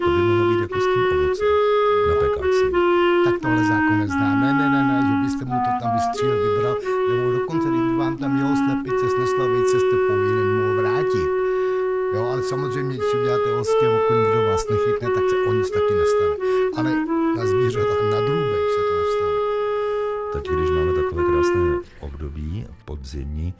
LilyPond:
\new Staff \with { instrumentName = "clarinet" } { \time 4/4 \tempo 4 = 88 f'4 fis'4 gis'4. fis'8 | f'4 dis'4 cis'2 | b8 ais8 gis'4 fis'4 e'4 | cis'4 fis'2.~ |
fis'2. gis'4 | a'4. gis'8 fis'4 gis'4 | fis'8 dis'8 e'8 fis'8 gis'2~ | gis'2 fis'4 f'4 | }